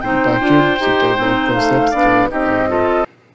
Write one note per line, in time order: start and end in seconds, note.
0.00 0.40 C4
0.00 0.40 D#4
0.00 1.90 C5
0.00 1.52 G5
0.40 0.78 D4
0.40 0.78 F4
0.79 1.17 D#4
0.79 1.17 G4
1.17 1.55 C4
1.17 1.92 D#4
1.52 1.93 A3
1.52 2.28 F5
1.90 2.31 B3
1.90 2.28 D4
1.90 2.28 D5
2.28 3.05 C4
2.28 2.66 D#4
2.28 2.69 G4
2.28 3.05 D#5
2.67 3.05 F4
2.67 3.05 A4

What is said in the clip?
Hypercube, c'était mon concept, c'était euh,